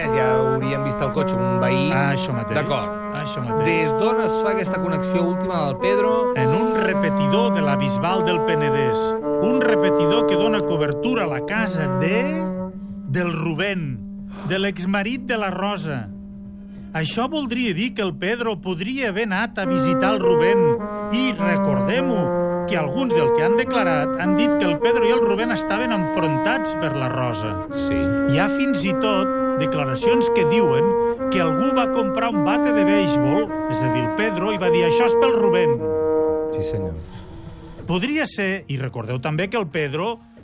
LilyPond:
\new Staff \with { instrumentName = "bassoon" } { \time 4/4 \tempo 4 = 52 a8 gis8 fis4 gis4 a4 | fis4 b8 a8 g4 a4 | d2 fis4 g4~ | g1~ |
g4 c'8 ais8 gis8 g8 f4 | ais8 c'8 d'8 ais8 dis'2 | cis'4 c'4 ais4 c'4 | d'4 dis'4 ais4 dis4 | }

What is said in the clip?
3 ja hauríem vist el cotxe, un veí... Ah, això mateix. D'acord. Això mateix. Des d'on es fa aquesta connexió última del Pedro? en un repetidor de la Bisbal del Penedès. Un repetidor que dona cobertura a la casa de... del Rubén, de l'exmarit de la Rosa. Això voldria dir que el Pedro podria haver anat a visitar el Rubén. I recordem-ho, que alguns del que han declarat han dit que el Pedro i el Rubén estaven enfrontats per la Rosa. Sí. Hi ha fins i tot declaracions que diuen que algú va comprar un bate de béisbol, és a dir, el Pedro, i va dir això és pel Rubén. Sí, senyor. Podria ser, i recordeu també que el Pedro